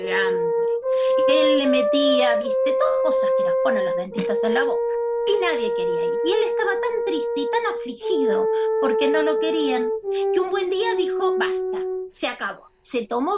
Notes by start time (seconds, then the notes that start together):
0.00 A#4
0.82 C5
1.62 D5
2.44 C5
4.11 A#4
8.00 A4
10.03 G4
10.46 F#4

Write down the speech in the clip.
grande. Y él le metía, viste, todas cosas que nos ponen los dentistas en la boca. Y nadie quería ir. Y él estaba tan triste y tan afligido porque no lo querían, que un buen día dijo, basta, se acabó. Se tomó